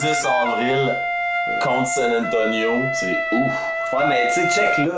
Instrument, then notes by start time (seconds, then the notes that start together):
trumpet
0.00 F5
0.23 G5
0.45 F5
2.22 E5
3.98 F5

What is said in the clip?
10 avril contre San Antonio. C'est ouf. Ouais, mais tu sais, check là.